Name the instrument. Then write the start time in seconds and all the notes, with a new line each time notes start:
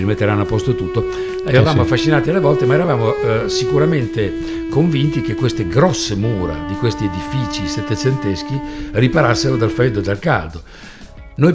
viola
0.00 F#4
1.70 E4
2.27 F#4
2.85 G#4
3.39 F#4
3.98 E4
6.20 D4
9.04 E4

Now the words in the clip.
rimetteranno a posto tutto. Eravamo sì. affascinati alle volte, ma eravamo eh, sicuramente convinti che queste grosse mura di questi edifici settecenteschi riparassero dal freddo e dal caldo. Noi